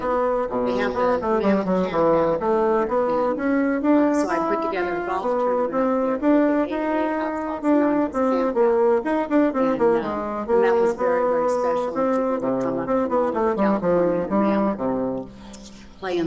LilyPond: \new Staff \with { instrumentName = "bassoon" } { \time 4/4 \tempo 4 = 126 b4 b,4 b8 a8 g8 fis8 | e4 a4 b4 cis'4 | d'4 e'4 f'4 b4 | c'4 d'4 dis'2 |
d'4 c'4 ais4 dis'8 d'8 | c'8 ais8 gis4 ais4 b4~ | b4 c'4 c4 c'8 b8 | a8 g8 f4 g4 c4 | }